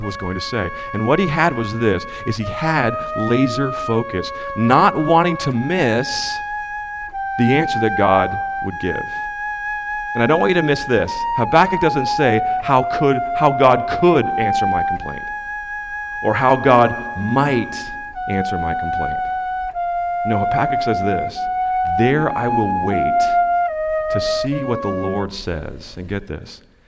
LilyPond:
\new Staff \with { instrumentName = "flute" } { \time 4/4 \tempo 4 = 76 cis''2. dis''4~ | dis''4 cis''2 gis''4~ | gis''4 g''2 gis''4~ | gis''2 ais''8 gis''16 ais''16 gis''8 fis''8 |
f''2 g''4 gis''4~ | gis''2. fis''4~ | fis''4 f''2 fis''4 | gis''4 f''4 dis''4 cis''4 | }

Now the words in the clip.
was going to say. And what he had was this is he had laser focus, not wanting to miss the answer that God would give. And I don't want you to miss this. Habakkuk doesn't say how could how God could answer my complaint or how God might answer my complaint. No, Habakkuk says this, there I will wait to see what the Lord says. And get this,